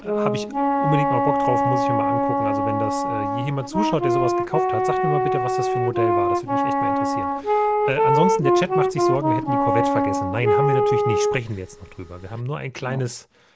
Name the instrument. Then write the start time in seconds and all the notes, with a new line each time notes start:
saxophone
0.00 G#3
0.49 C#4
3.70 D#4
3.96 F4
4.48 F#4
5.91 F4
6.43 C#4
7.43 G#4
7.94 A4
8.40 F4
8.66 F#4
8.93 F4
9.18 D#4
9.43 C#4
10.42 G#4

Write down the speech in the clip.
Äh, Habe ich unbedingt mal Bock drauf, muss ich mir mal angucken. Also, wenn das äh, je jemand zuschaut, der sowas gekauft hat, sagt mir mal bitte, was das für ein Modell war. Das würde mich echt mal interessieren. Äh, ansonsten, der Chat macht sich Sorgen, wir hätten die Corvette vergessen. Nein, haben wir natürlich nicht. Sprechen wir jetzt noch drüber. Wir haben nur ein kleines